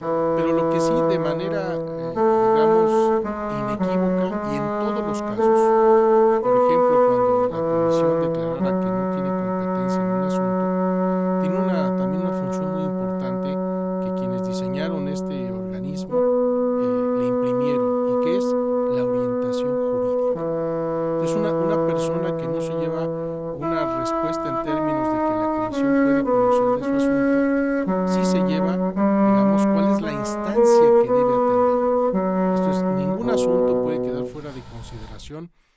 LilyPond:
\new Staff \with { instrumentName = "bassoon" } { \time 4/4 \tempo 4 = 56 e2 a4 gis8 fis8 | gis4 a4 b4 e4 | fis1~ | fis2. b4~ |
b2. e4~ | e2 e'4 dis'4 | cis'8 b8 cis'4 fis4 g4 | gis8 ais8 b4 fis4 b,4 | }